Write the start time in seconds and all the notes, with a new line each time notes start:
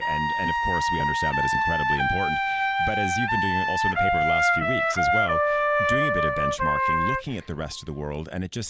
0.00 A#5
1.32 A5
1.98 G5
3.28 A5
3.95 F5
4.60 E5
4.95 F5
5.28 D5
6.58 C5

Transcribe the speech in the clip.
And and of course we understand that is incredibly important. But as you've been doing also in the paper of the last few weeks as well doing a bit of benchmarking looking at the rest of the world and it just